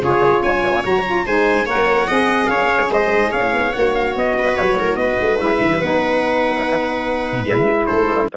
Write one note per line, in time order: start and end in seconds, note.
0.00 0.42 C#3
0.00 0.83 F4
0.00 0.42 G#4
0.00 0.43 C#5
0.42 0.83 C#4
0.42 1.25 C#5
0.42 0.84 G#5
0.84 1.26 F#3
0.84 1.05 F#4
0.84 1.26 A#5
1.05 1.26 F4
1.25 1.66 G#3
1.25 1.67 D#4
1.25 1.65 C5
1.25 1.67 G#5
1.65 2.07 A#3
1.65 2.07 A#4
1.65 2.07 C#5
1.65 2.46 F#5
2.07 2.48 C4
2.07 3.73 G#4
2.07 2.48 D#5
2.46 2.90 C#4
2.46 2.91 C#5
2.46 2.87 F5
2.90 3.31 G#3
2.90 3.30 C5
2.90 3.32 D#5
3.30 3.53 C#4
3.30 4.34 C#5
3.30 3.72 F5
3.53 3.73 B3
3.72 4.15 A#3
3.72 5.37 F#4
3.72 3.93 F#5
3.94 4.15 F5
4.15 4.56 B3
4.15 4.56 D#5
4.38 4.79 B4
4.56 4.95 F#3
4.56 4.95 C#5
4.79 4.99 A#4
4.95 5.16 B3
4.95 7.87 B4
4.95 5.37 D#5
5.20 5.39 A3
5.37 5.59 G#3
5.37 5.78 E4
5.37 5.81 E5
5.61 5.81 E3
5.81 7.46 B3
5.81 7.47 D#4
5.81 7.46 F#5
7.46 7.87 G#3
7.46 8.28 E4
7.46 7.86 E5
7.86 8.28 A3
7.86 8.28 A4
7.86 8.27 C5